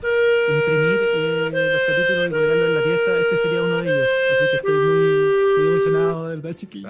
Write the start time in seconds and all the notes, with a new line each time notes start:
0.02 A#4
1.52 C5
2.30 A#4
3.84 C5
4.63 G4